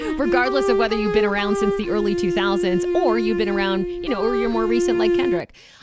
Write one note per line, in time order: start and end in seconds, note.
0.00 0.22 D#4
0.23 0.43 F4
0.43 0.89 G4
0.89 1.34 G#4
1.37 1.82 G4
1.83 4.06 F4
4.06 4.51 G4
4.53 5.40 F4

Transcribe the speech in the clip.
regardless of whether you've been around since the early 2000s or you've been around, you know, or you're more recent like Kendrick.